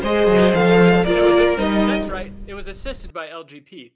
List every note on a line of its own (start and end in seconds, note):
0.00 0.27 G#3
0.00 0.54 G#4
0.00 1.03 C5
0.00 0.54 D#5
0.27 0.52 F#3
0.54 1.05 F3
0.54 1.06 A4
0.54 1.04 F5
1.03 1.56 A#3
1.03 1.57 F4
1.03 2.07 A#4
1.03 1.56 D5
1.56 2.08 G3
1.56 2.09 D#4
1.56 2.10 D#5